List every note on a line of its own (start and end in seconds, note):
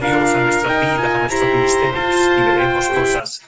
0.00 0.64 D4
0.00 0.65 F4
0.00 1.28 A#4
0.00 0.65 F5
0.65 0.97 D#4
0.65 1.28 D#4
0.65 0.97 G5
0.97 1.29 F4
0.97 1.29 G#5
1.28 1.92 E4
1.28 1.93 G4
1.28 3.20 C5
1.28 1.93 A#5
1.94 2.87 F4
1.94 2.91 F4
1.94 2.58 A5
2.58 3.20 G5
2.87 3.20 E4
2.87 3.19 G4